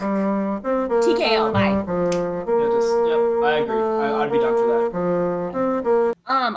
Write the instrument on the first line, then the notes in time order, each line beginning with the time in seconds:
bassoon
0.00 G3
0.63 C4
0.88 A#3
1.23 A3
1.53 G3
1.86 F3
2.45 A#3
3.66 A3
4.29 A#3
4.92 F3
5.52 C4
5.83 A#3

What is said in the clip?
TKO. Bye. yeah, just yep. I agree. I, I'd be down for that. Yeah. Um.